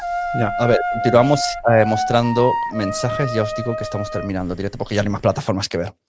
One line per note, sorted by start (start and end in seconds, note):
0.00 1.62 F5
1.63 2.17 F#5
2.21 2.71 A#5
2.71 4.33 D#5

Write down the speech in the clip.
Ya. A ver, continuamos eh, mostrando mensajes. Ya os digo que estamos terminando directo porque ya no hay más plataformas que ver.